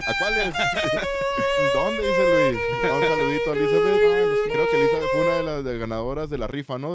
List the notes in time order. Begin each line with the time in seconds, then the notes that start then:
0.00 G5
0.53 F5
0.74 D#5
1.02 C#5
2.02 C5
2.52 A#4
3.53 G#4
4.49 A#4
5.00 C5